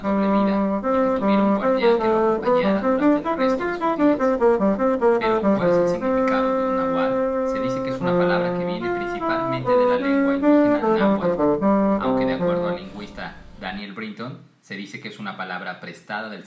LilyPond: \new Staff \with { instrumentName = "bassoon" } { \time 4/4 \tempo 4 = 150 g2 c'4 g4 | c'8 ais8 a4 b8 g8 c'8 d'8 | e'8 c'8 f'8 e'8 d'8 c'8 ais8 g8 | c'8 ais8 a8 g8 f4 c'4~ |
c'1 | f2 f'4 e'4 | b4 cis'4 d'4 a8 g8 | f8 d8 g4 c4 f4 | }